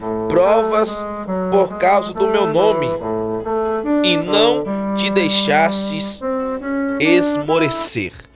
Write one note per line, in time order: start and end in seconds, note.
0.00 0.42 A2
0.43 0.85 A3
0.85 1.26 G#3
1.26 1.68 F#3
1.69 2.11 G#3
2.14 2.55 A3
2.55 2.97 E3
3.00 3.42 A2
3.44 3.83 A3
3.83 4.25 D4
4.25 4.65 D3
4.65 6.14 G3
6.20 6.60 C4
6.60 7.02 C#4
7.03 7.45 D4
7.47 7.88 E4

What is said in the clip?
provas por causa do meu nome, e não te deixastes esmorecer.